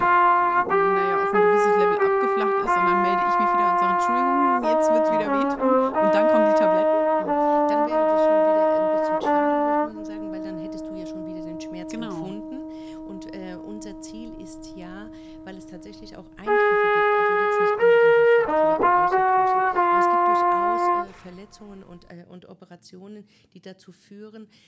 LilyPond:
\new Staff \with { instrumentName = "trombone" } { \time 4/4 \tempo 4 = 91 f'4 g'4 gis'4 g'4 | f'2. dis'4 | cis'8 c'8 dis'2 d'4 | dis'2 d'4 dis'4~ |
dis'1~ | dis'1~ | dis'4 gis'2 ais'4 | dis'8 f'8 fis'4 f'2 | }